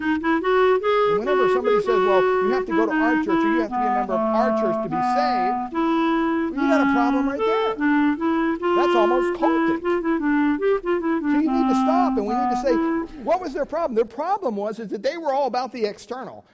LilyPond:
\new Staff \with { instrumentName = "clarinet" } { \time 4/4 \tempo 4 = 147 dis'8 e'8 fis'4 gis'4 fis'4 | gis'8 fis'2 e'8 dis'4 | e'4 b4 a2 | b2 e'2 |
cis'2 a'4 d'4 | e'4 f'2 e'4 | f'8 e'8 d'4 g'8 f'8 e'8 d'8 | c'2 b4 e'4 | }